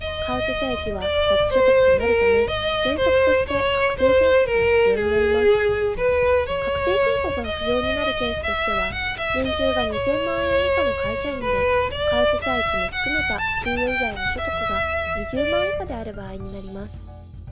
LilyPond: \new Staff \with { instrumentName = "violin" } { \time 4/4 \tempo 4 = 121 dis''2 d''4 c''4 | ais'4 dis''4 c''4 cis''4 | c''4 ais'4 gis'2 | b'4 cis''2 dis''4~ |
dis''4 e''4 fis''8 e''8 dis''4 | cis''2. b'4 | d''4 e''4 fis''4 a''8 g''16 a''16 | g''8 fis''8 e''2 d''4 | }